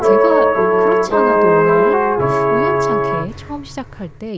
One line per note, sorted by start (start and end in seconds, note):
0.00 0.55 A3
0.00 0.27 E4
0.00 0.55 C#5
0.00 1.11 C#5
0.27 0.53 D#4
0.53 1.09 F#3
0.53 1.08 E4
0.53 1.09 A4
1.09 2.18 G#3
1.09 1.65 D#4
1.09 3.27 G#4
1.09 2.20 C5
1.65 1.92 E4
1.92 2.18 F#4
2.18 3.28 C#3
2.18 3.27 E4
2.18 3.29 C#5